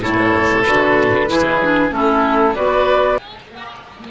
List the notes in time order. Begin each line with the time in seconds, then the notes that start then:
0.00 A2 E4 A4 C#5
0.62 D3 F#4 B4
1.26 E3 E4 G#4
1.62 D4
1.89 A3 C#4 A4
1.96 E4
2.54 B3 F#4 B4 D5